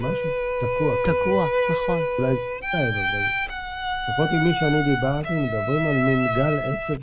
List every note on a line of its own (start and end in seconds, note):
0.00 2.61 B4
2.61 3.48 G5
3.49 5.23 F#5
5.25 6.97 E5